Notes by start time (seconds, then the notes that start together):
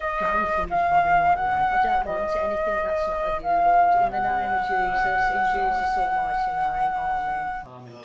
0.00 D#5
0.70 F5
1.35 F#5
2.04 D#5
3.42 F5
4.09 F#5